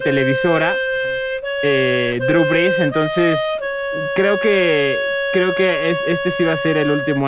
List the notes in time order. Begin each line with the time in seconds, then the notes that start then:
0.00 C5
1.42 C#5
2.18 C5
2.90 D#5
3.59 C#5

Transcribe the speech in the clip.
televisora, eh, Drew Brees, entonces creo que creo que es- este sí va a ser el último